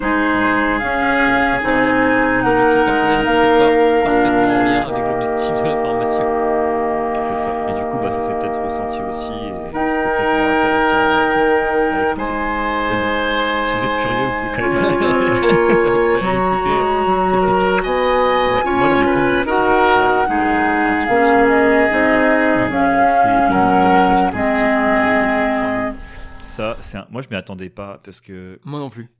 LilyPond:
<<
  \new Staff \with { instrumentName = "flute" } { \time 4/4 \tempo 4 = 74 c''4 f''4 gis''4 fis''4 | f''2 dis''2~ | dis''1 | g''2. gis''4~ |
gis''1 | ais''2 gis''2 | fis''2 f''8 dis''4. | f''4 fis''4 dis''2 | }
  \new Staff \with { instrumentName = "oboe" } { \time 4/4 gis'2. ais'4~ | ais'4. gis'8 g'2~ | g'1 | ais'2. c''4~ |
c''2 cis''2~ | cis''4. ais'8 dis''4 cis''8 b'8 | ais'4 gis'2.~ | gis'4 ais'4 gis'2 | }
  \new Staff \with { instrumentName = "clarinet" } { \time 4/4 dis'4 cis'4 dis'2~ | dis'4 d'4 ais2~ | ais1 | dis'1~ |
dis'2 f'2 | fis'2. f'4 | fis'4 dis'4 cis'4 dis'4 | cis'2 c'2 | }
  \new Staff \with { instrumentName = "bassoon" } { \time 4/4 gis4 cis'4 c'4 ais8 gis8 | ais4 ais,4 dis2~ | dis1 | dis'2 dis4 gis4~ |
gis2 cis'8 c'8 ais4 | fis8 gis8 fis4 b4 cis'4 | dis'4 gis4 ais4 c'4 | cis'4 fis4 gis2 | }
>>